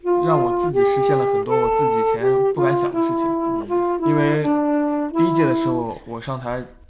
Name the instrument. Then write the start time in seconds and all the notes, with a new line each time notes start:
saxophone
0.00 F4
0.71 G4
1.45 A4
2.18 G4
2.54 F4
2.90 E4
3.66 F4
3.98 E4
4.39 D4
5.11 E4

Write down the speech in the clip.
让我自己实现了很多我自己以前不敢想的事情。嗯因为第一届的时候，我上台